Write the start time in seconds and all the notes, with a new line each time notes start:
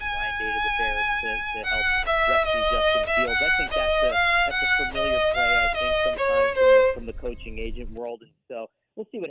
0.00 G#5
1.63 F#5
2.06 E5
2.44 D#5
3.06 E5
3.27 F#5
3.71 D#5
4.11 F5
4.50 F#5
4.94 D#5
5.33 F5
5.74 D#5
6.17 C#5
6.55 C5